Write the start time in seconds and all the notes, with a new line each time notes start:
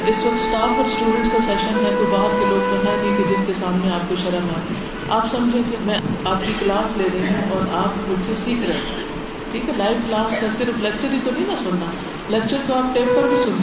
0.00 A4
1.72 B4
3.46 A4
13.05 B4